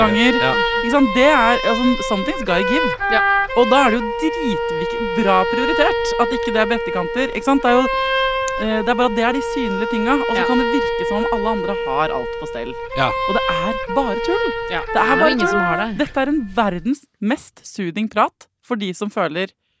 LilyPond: \new Staff \with { instrumentName = "oboe" } { \time 4/4 \tempo 4 = 121 ais'2 c''2~ | c''4 b'4 g'4 c''4 | ais'1~ | ais'2.~ ais'8 c''8~ |
c''4. ais'2~ ais'8~ | ais'1~ | ais'2 c''2 | ais'2 a'4 f'4 | }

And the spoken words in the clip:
ganger. Ja. Ikke sant? Det er altså, Something's gotta give. Ja. Og da er det jo dritbra prioritert at ikke det er brettekanter. Ikke sant? Det er jo det er bare at det er de synlige tinga, og så Ja. kan det virke som om alle andre har alt på stell. Ja. Og det er bare tull. Ja, Det er jo bare ingen tull. som har det. Dette er en verdens mest soothing prat for de som føler